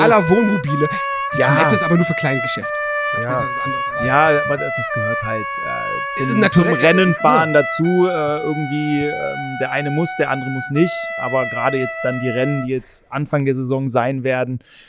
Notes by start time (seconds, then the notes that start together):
0.00 B4
0.66 C#5
1.30 D5
1.94 E5
2.61 D5
3.27 C#5
3.91 D5
4.57 E5
4.89 D5
5.22 C#5
6.52 D5
7.17 E5
7.83 F#5
10.74 E5